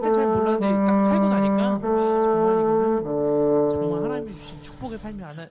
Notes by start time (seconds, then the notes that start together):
0.00 A3
0.59 G3
1.82 A3
3.03 D3